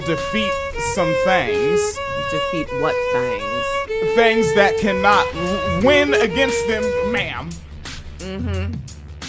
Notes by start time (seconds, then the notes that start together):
0.00 C#5
0.73 A#4
0.95 C5
1.45 G#4
1.94 C#5
2.67 B4
3.38 C#5
3.87 A4
4.84 B4
5.34 C#5
5.83 F#4
6.06 G#4
6.29 A#4
6.76 B4